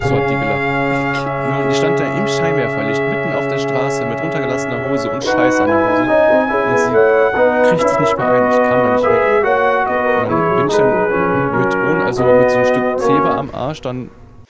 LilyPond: <<
  \new Staff \with { instrumentName = "trumpet" } { \time 4/4 \tempo 4 = 143 f''2. e''4~ | e''1~ | e''1~ | e''8 fis''4 gis''2~ gis''8~ |
gis''8 fis''2 e''4 dis''8~ | dis''4. e''4 fis''4 dis''8~ | dis''8 cis''4 b'2 ais'8~ | ais'4 dis''2 cis''4 | }
  \new Staff \with { instrumentName = "horn" } { \time 4/4 gis'1~ | gis'1~ | gis'1~ | gis'8 b'2 dis''4 gis'8~ |
gis'8 cis''4 b'4. ais'8 b'8~ | b'2~ b'8 cis''4 b'8 | ais'8 gis'2. fis'8~ | fis'1 | }
  \new Staff \with { instrumentName = "trombone" } { \time 4/4 cis'1~ | cis'1~ | cis'1~ | cis'8 fis'4 e'4 dis'4 e'8~ |
e'4. dis'4 e'4 fis'8~ | fis'4. gis'4 fis'4.~ | fis'8 e'4 dis'4 cis'4.~ | cis'4 b2 cis'4 | }
  \new Staff \with { instrumentName = "tuba" } { \time 4/4 cis1~ | cis1~ | cis2.~ cis8 cis'8~ | cis'8 dis'4 e'8 dis'8 cis'8 c'8 cis'8 |
b8 a4 b4 cis'4 b8~ | b4. ais8 gis8 ais4 b8~ | b8 e8 fis8 gis8 fis8 f8 cis8 fis8~ | fis4 b2 ais4 | }
>>